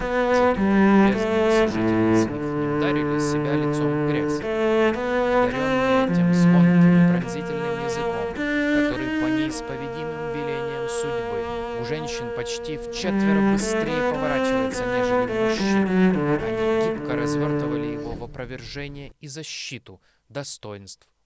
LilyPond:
\new Staff \with { instrumentName = "cello" } { \time 4/4 \tempo 4 = 106 b4 g4 a4 a,4 | d2.~ d8. a16~ | a8. b4 c'4 f4~ f16~ | f8. ais2 d'4 dis'16~ |
dis'8. ais2.~ ais16~ | ais2. g4 | a8 b8 c'4 b4 a8 g8 | fis8 d8 a4 d2 | }